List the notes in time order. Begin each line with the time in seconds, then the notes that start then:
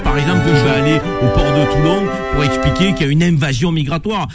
0.00 A3 C#4 A4 F#5
0.76 E5
1.00 B3 D4 G4 D5
2.01 C4 E5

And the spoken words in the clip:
par exemple, deux qui va choses. aller au port de Toulon pour expliquer qu'il y a une invasion migratoire.